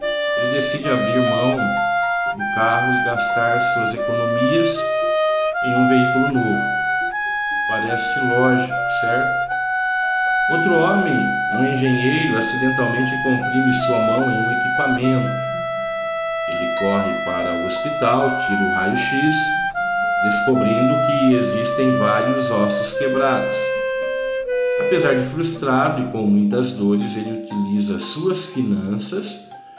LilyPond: \new Staff \with { instrumentName = "clarinet" } { \time 4/4 \tempo 4 = 76 d''4 dis''4 f''4 g''4 | f''4 d''4 dis''4 f''4 | fis''4 gis''4 fis''4 f''4 | fis''2. gis''4~ |
gis''4 fis''8 e''8 fis''4 e''4~ | e''2. fis''4 | g''4 f''4 e''4 d''4~ | d''4 c''2 b'4 | }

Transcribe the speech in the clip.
ele decide abrir mão do carro e gastar suas economias em um veículo novo. Parece lógico, certo? Outro homem, um engenheiro, acidentalmente comprime sua mão em um equipamento. Ele corre para o hospital, tira o raio-x, descobrindo que existem vários ossos quebrados. Apesar de frustrado e com muitas dores, ele utiliza suas finanças